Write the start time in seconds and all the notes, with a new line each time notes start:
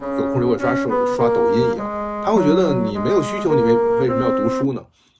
0.00 C#3
0.58 C#4
0.88 B3
1.17 A#3
1.77 G#3
2.34 F#3
2.93 G#3
3.47 A#3
4.06 C4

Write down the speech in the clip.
有空就会刷刷刷抖音一样，他会觉得你没有需求，你为为什么要读书呢？